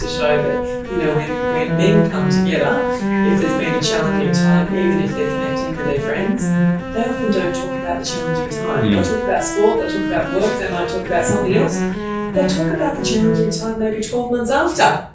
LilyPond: \new Staff \with { instrumentName = "cello" } { \time 4/4 \tempo 4 = 141 b2 ais4 b4 | e4 fis4 b4 g4 | c'8 b8 a8 g8 f4 g4 | c'4. b8 a8 g8 f4 |
c'2. b4 | a4 b4 e'4 dis'4 | cis'8 b8 ais4 b4 e8 fis8 | gis4 fis8 e8 dis8 b,8 e4 | }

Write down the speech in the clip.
to show that you know when, when men come together, if there's been a challenging time, even if they're connecting with their friends, they often don't talk about the challenging time. Mm. They'll talk about sport, they'll talk about work, they might talk about something else. They talk about the challenging time maybe 12 months after